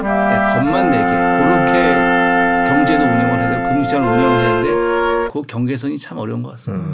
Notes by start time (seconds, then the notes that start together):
0.00 G3 A#3 G4 E5
0.63 F3 C4 A4 F5
4.00 A3 F4 C5
4.65 A#3 A#4 C#5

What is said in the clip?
네, 겁만 내게 그렇게 경제도 운영을 해야 되고 금융시장을 운영을 해야 되는데 그 경계선이 참 어려운 것 같습니다.